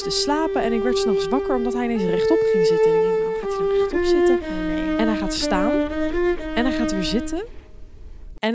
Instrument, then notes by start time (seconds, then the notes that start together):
viola
0.00 G4
1.94 A4
3.42 G4
3.92 F4
4.41 D#4
5.41 D4
5.90 D#4
6.13 F4
6.38 D#4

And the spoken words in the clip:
te slapen. En ik werd s'nachts wakker omdat hij ineens rechtop ging zitten. En ik denk, waarom gaat hij dan rechtop zitten? Oh nee. En hij gaat staan. En hij gaat weer zitten. En